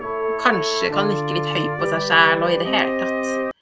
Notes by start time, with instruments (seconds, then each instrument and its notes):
0.00 tuba A3, trombone E4, horn A4, trumpet C#5
0.87 tuba D3, trombone F4, trumpet D5
1.78 tuba G3, trombone G4, horn B4
2.64 tuba C4, horn C5, trumpet D#5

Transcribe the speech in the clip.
kanskje kan virke litt høy på seg sjæl og i det hele tatt.